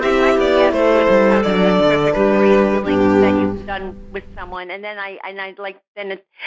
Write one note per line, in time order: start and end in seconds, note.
0.00 0.37 C4
0.00 1.41 E4
0.00 0.72 G4
0.00 0.37 E5
0.37 0.71 B3
0.37 0.72 D5
0.71 1.07 A3
0.71 2.15 A4
0.71 1.42 C5
1.09 1.45 G3
1.42 1.79 F#3
1.42 2.85 D4
1.42 2.12 D5
1.79 2.14 D3
2.12 2.85 G3
2.12 2.83 G4
2.12 2.83 B4
2.83 3.55 G2
2.83 3.56 B3
2.83 3.54 D4
2.83 3.55 G4